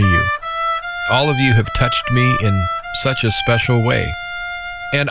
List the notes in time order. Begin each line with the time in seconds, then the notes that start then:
0.00 D5
0.41 E5
0.81 F5
1.22 G5
1.64 E5
2.03 D5
2.42 E5
2.82 F5
3.26 G5
3.64 F5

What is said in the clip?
of you. All of you have touched me in such a special way. And